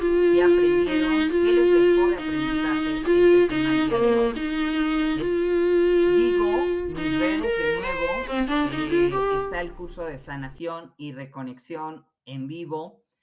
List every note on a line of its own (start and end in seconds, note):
0.00 0.86 F4
0.86 1.29 D#4
1.29 2.16 F4
2.17 3.04 D#4
3.05 3.48 F4
3.49 3.89 D#4
3.89 4.33 A#3
4.36 5.19 D#4
5.19 6.93 F4
6.97 7.40 D#4
7.43 7.83 A#4
7.83 8.26 C5
8.27 8.47 C4
8.47 8.69 D4
8.71 8.90 D#4
8.90 9.11 F4
9.11 9.54 G4